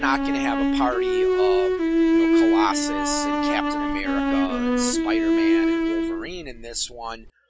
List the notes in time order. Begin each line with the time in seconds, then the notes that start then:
0.00 C#4
0.92 F#4
1.79 E4
2.68 D4
4.04 C#4
4.49 B3
4.93 E4